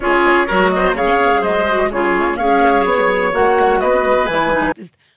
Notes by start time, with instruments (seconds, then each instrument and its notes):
0.00 bassoon C#4, clarinet F4, oboe G#4, flute C#5
0.47 bassoon F#3, clarinet F#4, oboe A#4
0.69 flute D#5
0.75 oboe C5
0.93 bassoon C#3, clarinet G#4, oboe C#5, flute F5
1.41 bassoon G#3, oboe C5, flute D#5
1.68 clarinet F#4
1.91 bassoon C#3, clarinet F4, oboe G#4, flute C#5
2.36 bassoon C#4, clarinet G#4, oboe C#5, flute F5
2.85 bassoon B3, flute C#5
3.31 bassoon A#3, clarinet F#4, flute F#5
3.80 bassoon B3, oboe B4, flute D#5
4.26 bassoon E3, clarinet E4, flute G#5
4.52 clarinet D#4